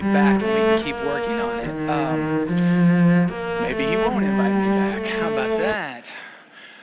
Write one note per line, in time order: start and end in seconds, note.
0.00 0.40 G3
0.40 0.80 A3
0.80 1.63 A#3
1.65 2.47 D#3
2.48 3.29 F3
3.29 3.70 A#3
3.71 4.11 A3
4.11 4.92 G3
4.92 5.75 A3